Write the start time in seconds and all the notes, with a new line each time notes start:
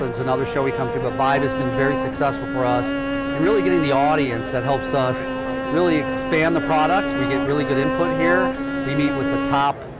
0.00 A#3
1.07 C4
2.13 C#4
4.27 C4
6.42 C#4
7.50 C4
8.54 C#4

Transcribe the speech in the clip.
is another show we come to, but Vive has been very successful for us in really getting the audience that helps us really expand the product. We get really good input here. We meet with the top